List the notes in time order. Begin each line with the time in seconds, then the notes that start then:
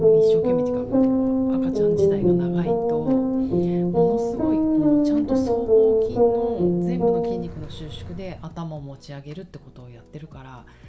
0.00 A3
0.43 B3
0.91 C4
1.73 G#3
1.97 G3
2.22 F3
2.65 A#3
3.05 C4
3.51 F3
3.93 A#3
4.39 D#4
4.81 D4
5.28 C4
5.46 A#3
5.66 A3
6.15 A#3
6.58 F3
6.99 A#3